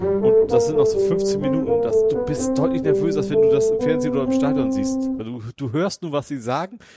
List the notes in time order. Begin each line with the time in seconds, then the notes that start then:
0.00 G3
0.21 A3
0.50 A#3
0.72 A3
0.93 G3
1.41 C4
1.67 A#3
1.89 A3
2.14 B3
2.38 C4
2.83 G3
3.32 A3
3.79 B3
4.25 C4